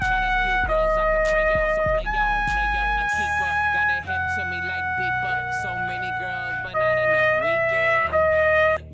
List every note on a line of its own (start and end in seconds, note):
0.00 0.67 F#5
0.68 2.03 D#5
2.04 4.05 G#5
4.05 6.73 F#5
6.73 7.40 D#5
7.40 8.08 E5
8.11 8.77 D#5